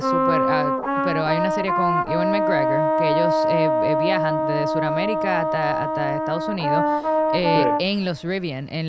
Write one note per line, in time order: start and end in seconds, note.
0.00 0.82 C4
0.84 1.26 C#4
1.27 1.66 D#4
1.66 2.06 F4
2.06 6.58 D#4
6.61 7.02 D4
7.02 7.42 D#4
7.42 7.83 D4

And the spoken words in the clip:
súper, ah, pero hay una serie con Ewan McGregor, que ellos eh, eh, viajan desde Sudamérica hasta, hasta Estados Unidos eh, en los Rivian, en